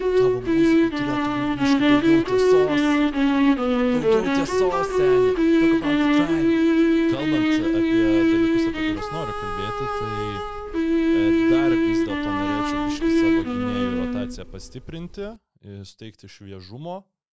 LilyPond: \new Staff \with { instrumentName = "viola" } { \time 4/4 \tempo 4 = 134 fis'4 e'4 d'4. cis'8 | d'8 e'8 fis'4 d'4 cis'4 | b4 a8 cis'8 fis'8 g'8 fis'4 | e'4 d'4 e'2 |
dis'4 e'2~ e'8 dis'8 | gis'1 | e'2. d'4~ | d'4 e'4 b2 | }